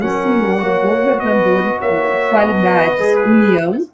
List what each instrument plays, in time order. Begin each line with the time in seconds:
0.00 tuba F#3, trombone C#4, horn A#4, trumpet F#5
0.58 tuba A#3, trombone F#4, horn C#5
1.19 tuba B3, horn B4, trumpet D#5
1.79 tuba A#3, horn C#5, trumpet E5
2.38 tuba B3, horn B4, trumpet D#5
2.98 tuba G#3, trombone G#4
3.15 trumpet B4